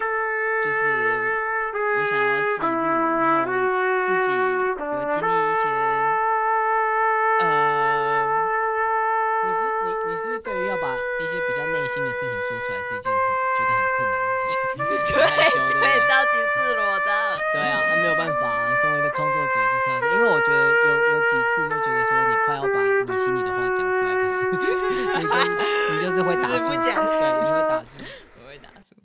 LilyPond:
\new Staff \with { instrumentName = "trumpet" } { \time 4/4 \tempo 4 = 69 a'2 gis'4 e'4 | fis'4. d'8 a'2~ | a'1 | b'2. c''4~ |
c''4 d''2. | dis''4 d''4 c''4 ais'4~ | ais'4 a'4 g'8 fis'4.~ | fis'4 gis'4 fis'8 e'8 dis'4 | }